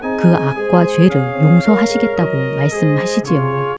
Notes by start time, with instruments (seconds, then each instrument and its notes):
0.00 tuba C4, trombone D#4, horn G#4, trumpet G#5
0.55 tuba G#3, trombone G#4, horn C5
1.06 tuba C#4, horn C#5, trumpet F5
1.33 tuba C4
1.64 tuba A#3, trombone A#4
1.87 tuba G#3
2.16 tuba F#3, trumpet D#5
2.71 tuba G#3, trombone G#4, horn C5
3.22 tuba C#3, trombone F4, horn G#4, trumpet C#5